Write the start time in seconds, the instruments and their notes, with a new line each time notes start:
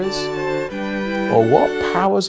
0.00 cello D3, viola F#4, violin D5 A5
0.35 violin C5
0.69 cello G3, viola D4, violin B4 G5
1.04 viola E4
1.37 cello D4, viola F#4, violin A4 F#5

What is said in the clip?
is or what powers